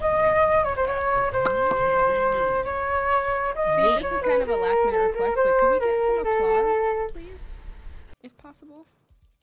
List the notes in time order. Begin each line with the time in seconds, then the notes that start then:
0.00 D#5
0.64 C#5
0.76 C5
0.86 C#5
1.32 C5
2.64 C#5
3.55 D#5
4.02 C#5
4.22 B4
4.46 A#4
4.91 A4
5.15 A#4
5.35 C5
5.80 A#4
6.24 A4